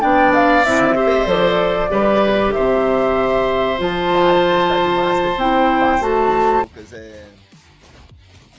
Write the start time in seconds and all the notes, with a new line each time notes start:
0.00 B3 D4 D5 G5
0.34 F5
0.64 C4 E4 E5
0.94 G4 C5
1.25 F3 A4 D5
1.89 G3 G4 B4
2.52 C3 C5 E5
3.77 F3 F4 A5
5.36 C4 E4 G5
6.00 A3 F#4 A5